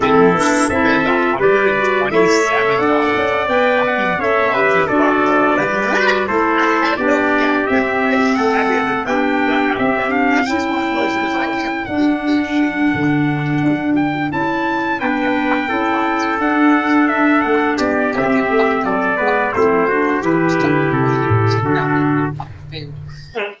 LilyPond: <<
  \new Staff \with { instrumentName = "trumpet" } { \time 4/4 \tempo 4 = 86 a'4 e''4 d''4 e''4 | fis''4 g''8 fis''8 e''4 d''4~ | d''4 c''4 d''4 e''4 | fis''4 g''4 e''8 f''8 g''4~ |
g''4 fis''2. | g''8 a''4 g''2 fis''8~ | fis''8 e''8 fis''8 d''8 e''4 d''4 | c''4 b'4 a'2 | }
  \new Staff \with { instrumentName = "trumpet" } { \time 4/4 e'4 a'4 b'4 cis''4 | d''2 cis''8 b'8 a'4 | b'4 a'4 g'2 | a'4 g'2 a'4~ |
a'1~ | a'4. b'4 a'4.~ | a'4. g'4. a'8 b'8 | e'8 fis'8 g'2 fis'4 | }
  \new Staff \with { instrumentName = "clarinet" } { \time 4/4 c'8 d'8 e'8 f'8 g'8 fis'8 e'8 a'8~ | a'4 b'4 a'8 g'8 fis'4 | g'8 fis'8 e'4 d'4 c'4~ | c'4 d'4 c'8 d'8 e'4~ |
e'4 d'2.~ | d'8 e'4 d'4 e'4 d'8~ | d'2 c'4. b8 | c'8 d'8 e'2 d'4 | }
  \new Staff \with { instrumentName = "tuba" } { \time 4/4 a8 b8 c'4 g4 a4 | d'8 cis'8 b4 cis'4 d'4 | g4 a4 b4 c'4 | a4 b4 c'4 cis'4~ |
cis'4 d'4. d4 d'8~ | d'8 cis'4 b4 cis'4 d'8~ | d'4 a8 b8 c'8 a8 fis8 gis8 | a4 e8 d8 c8 a,8 d4 | }
>>